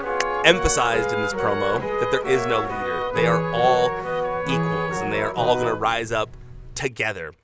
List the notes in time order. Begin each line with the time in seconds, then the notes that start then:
0.00 B3 F4 G#4 C#5
0.45 A#3 F#4 C#5 F#5
0.89 G#3 G#4 B4 F5
1.31 F#3 A#4 F#5
1.38 C#5
1.78 G#3 G#4 B4 D#5
2.22 A#3 F#4 C#5 E5
2.69 B3 B4 D#5
3.13 E3 G#4 C#5
3.55 F#3 F#4 A#4
4.02 B3 B4 D#5
4.23 C#5
4.46 E3 G#4
4.90 F#3 F#4 A#4
5.13 E4
5.34 B2 D#4 F#4 B4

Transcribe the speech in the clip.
emphasized in this promo that there is no leader. They are all equals and they are all going to rise up together.